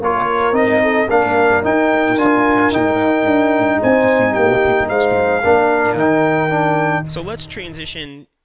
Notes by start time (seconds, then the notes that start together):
0.00 A#3 F4 A#4 C#5
0.52 C4 D#4 D#5
0.82 A4
1.08 A#3 D4 A#4 F5
1.63 D#4 G5
2.17 D4 F4 G#5
2.71 D#4 G5
3.25 D4
3.79 C4 C5 G#5
4.31 A#3 G4 G5
4.88 G#3 C5 F5
5.43 A#3 D4 A#4
5.93 D#3 D#4 G5
6.49 D4